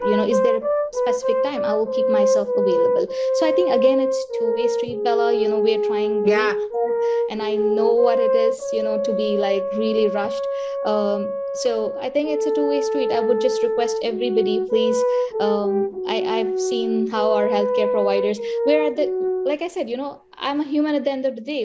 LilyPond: \new Staff \with { instrumentName = "horn" } { \time 4/4 \tempo 4 = 98 b'8 c''8 d''8 b'8 c''8 d''8 c''4 | b'4 c''2 ais'4 | gis'2. ais'4 | gis'4 c''4 cis''2~ |
cis''1 | a'2. fis'4 | b'4 a'8 g'8 fis'2 | b'2 ais'4 fis'4 | }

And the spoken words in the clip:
You know is there a specific time i will keep myself available. So i think again it's two-way street bella. You know we're trying yeah. hard, and i know what it is you know to be like really rushed. Um, so i think it's a two-way street. I would just request everybody please um, I, i've seen how our healthcare providers we're at the like i said you know i'm a human at the end of the day.